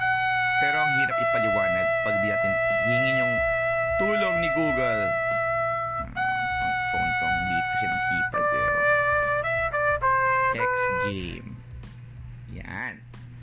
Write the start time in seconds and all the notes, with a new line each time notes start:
0.00 F#5
1.10 E5
6.15 F#5
8.32 D5
9.43 E5
9.72 D5
10.02 C5
10.58 B4